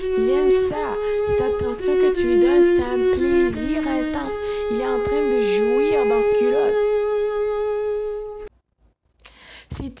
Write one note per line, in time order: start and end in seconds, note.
0.00 0.71 F#4
0.72 1.78 G#4
1.79 2.14 F#4
2.14 2.85 F4
2.86 3.18 F#4
3.18 3.53 F4
3.54 4.24 D#4
4.24 8.47 G#4